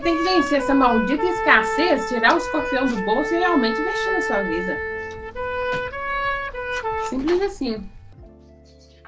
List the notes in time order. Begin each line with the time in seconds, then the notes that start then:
0.00 C#5
0.58 B4
1.17 A4
2.35 B4
2.94 A4
5.35 B4
5.91 C#5
6.53 B4
6.83 A4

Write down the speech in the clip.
tem que vencer essa maldita escassez, tirar o escorpião do bolso e realmente investir na sua vida. Simples assim.